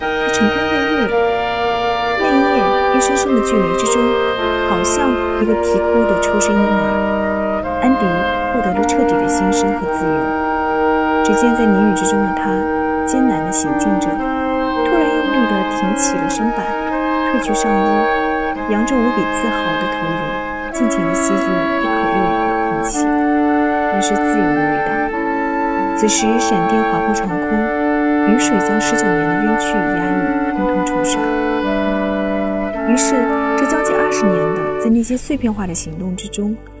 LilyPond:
<<
  \new Staff \with { instrumentName = "flute" } { \time 4/4 \tempo 4 = 55 g''4 f''4 g''4 dis''4~ | dis''4 d''4 dis''4 f''4~ | f''4 g''2.~ | g''2 gis''2 |
g''4 gis''2 e''4 | g''4 fis''4. g''8 a''4 | g''4 fis''2.~ | fis''4 e''4. d''4. | }
  \new Staff \with { instrumentName = "oboe" } { \time 4/4 dis''4 d''2 c''4~ | c''4 ais'2 c''4 | ais'1~ | ais'4 c''2 ais'8 c''8 |
cis''4 c''2 cis''4~ | cis''4 a'2. | cis''4 a'2. | b'2 a'2 | }
  \new Staff \with { instrumentName = "clarinet" } { \time 4/4 ais'2 g'2 | f'2 dis'2 | d'4 dis'2.~ | dis'1~ |
dis'2. e'4~ | e'4 d'2 e'4~ | e'4 d'2.~ | d'2 cis'4 fis'4 | }
  \new Staff \with { instrumentName = "bassoon" } { \time 4/4 dis'4 ais4 b4 c'8 ais8 | a4 ais8 gis8 g4 gis4 | ais4 dis2. | dis'8 d'8 c'8 ais8 gis8 cis'8 dis'4 |
dis4 gis2 cis'4 | a4 d'2 cis'4 | a4 d'4 d4 d'8 cis'8 | b8 a8 g4 a4 d4 | }
>>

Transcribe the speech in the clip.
他成功越狱了。那一夜，一声声的巨雷之中，好像一个啼哭的出生婴儿，安迪获得了彻底的新生和自由。只见在泥雨之中的他，艰难地行进着，突然用力地挺起了身板，褪去上衣，扬着无比自豪的头颅，尽情地吸入一口又一口的空气。那是自由的味道。此时，闪电划破长空，雨水将十九年的冤屈与压抑通通冲刷。于是，这将近二十年的在那些碎片化的行动之中，